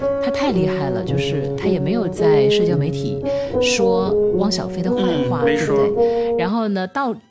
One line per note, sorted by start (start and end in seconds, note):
0.00 0.53 C#4
0.53 1.07 F#3
1.07 1.61 C#3
1.62 2.16 F#3
2.17 2.69 G#3
2.69 3.22 C#3
3.22 3.49 C#4
3.53 3.77 B3
3.77 4.04 A#3
4.05 4.32 G#3
4.32 4.85 F#3
4.85 5.39 B3
5.39 5.66 A#3
5.66 5.93 G#3
5.95 6.49 A#3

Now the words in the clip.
他太厉害了，就是他也没有在社交媒体说汪小菲的坏话，对不对？然后呢，倒